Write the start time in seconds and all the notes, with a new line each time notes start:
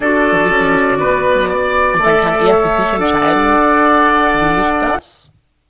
0.00 D4 F#4 A4 D5
0.49 C#4
0.99 B3 B4
1.49 D5
1.97 A3 A4 E5
2.50 C#5
2.97 D4 D5 F#5